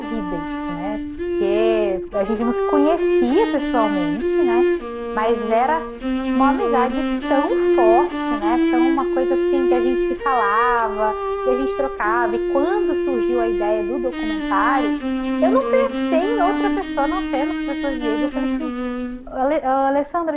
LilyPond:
\new Staff \with { instrumentName = "viola" } { \time 4/4 \tempo 4 = 100 d'2 f'4. g'16 gis'16 | g'4 f'8 dis'8 d'4 f'4 | ais2 c'4 ais8 c'8 | d'8 f'4 d'8 e'4 f'4~ |
f'4 ais'4 g'2 | f'2.~ f'8 dis'8 | d'4 c'4 ais8 c'8 d'4 | dis'2 d'8 c'8 b4 | }